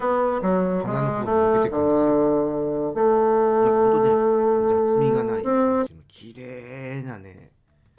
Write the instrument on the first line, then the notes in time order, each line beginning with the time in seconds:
bassoon
0.00 B3
0.42 F#3
0.86 G#3
1.25 A3
1.71 D3
2.94 A3
5.43 C4